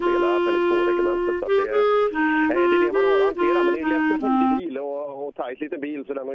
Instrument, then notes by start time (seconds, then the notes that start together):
clarinet
0.00 F4
1.45 G4
1.69 G#4
2.11 D#4
2.52 F4
2.90 G4
3.35 F4
3.79 D#4
4.18 C4